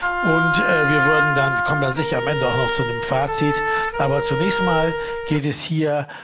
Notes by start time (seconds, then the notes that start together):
0.01 F4
1.95 A#4
3.27 A4
3.92 A#4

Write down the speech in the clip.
und äh, wir würden dann, kommen da sicher am Ende auch noch zu einem Fazit. Aber zunächst mal geht es hier